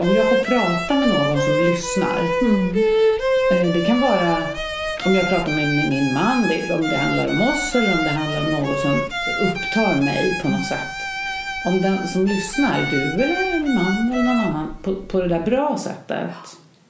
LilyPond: \new Staff \with { instrumentName = "violin" } { \time 4/4 \tempo 4 = 132 c''4 e''4 d''4 c''4 | b'2 a'4 c''4 | d''2 dis''4 f''4 | g''4 gis''2 f''4 |
fis''4 f''4 dis''4 cis''4 | f''4 g''4 gis''4 g''4~ | g''2. a''8 g''8 | fis''4 g''4 fis''4 e''4 | }